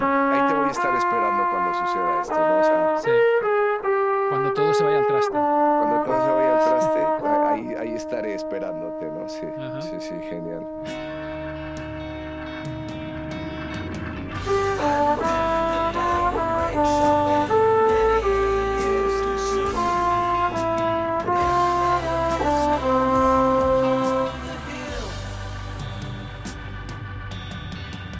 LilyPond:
\new Staff \with { instrumentName = "trombone" } { \time 4/4 \tempo 4 = 79 cis'4 f'2 dis'4 | ais'8 gis'8 g'4 gis'4 d'4 | dis'4. d'8 dis'2~ | dis'1~ |
dis'2. g'8 d'8 | e'4 f'8 e'8 d'4 a'4 | g'2 f'4 e'4 | f'4 e'8 d'8 c'2 | }